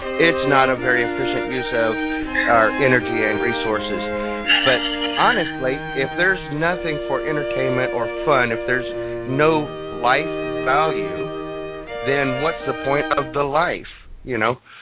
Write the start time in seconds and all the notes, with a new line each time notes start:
0.00 C4 G4 C5 D#5
0.75 D4 F4 A#4 F5
1.47 D#4 G5
2.23 C4 C5 G#5
2.99 A#3 G4 G5
3.70 G#3 C5 F5
4.46 A#3 D4 A#4
5.19 D#3 D#4 G5
6.67 A#3 F4 D5
8.92 A#2
9.28 D#5
9.63 D#3 G4
11.86 A#3 A#4 D5 F5
12.59 D#4 D#5 G5